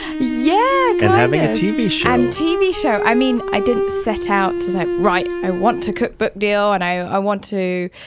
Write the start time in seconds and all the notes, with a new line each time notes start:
0.00 D#4
0.70 F4
1.34 D#4
1.99 F4
2.34 G4
2.72 G#4
3.36 G4
4.05 F4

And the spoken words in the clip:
Yeah, And having a. TV show. And TV show. I mean, I didn't set out to say, right, I want to cookbook deal and I, I want to,